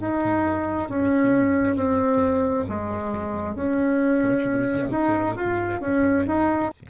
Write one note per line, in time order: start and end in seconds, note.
0.00 0.89 D#4
0.89 1.75 C#4
1.75 2.65 C4
2.69 3.55 G#3
3.55 4.89 C#4
4.91 5.35 D#4
5.36 5.80 F4
5.80 6.25 C#4
6.27 6.72 D#4